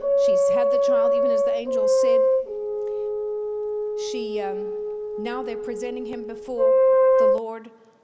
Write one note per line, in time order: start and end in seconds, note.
0.00 1.64 C#5
1.65 2.45 C5
2.45 6.56 G#4
6.57 7.38 C5